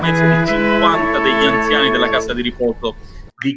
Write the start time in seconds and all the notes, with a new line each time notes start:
0.00 E3 E4 G#4 B4
0.46 G#3 B4 E5
0.91 A3 A4 C#5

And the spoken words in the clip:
Mezia di 50 degli anziani della casa di riposo di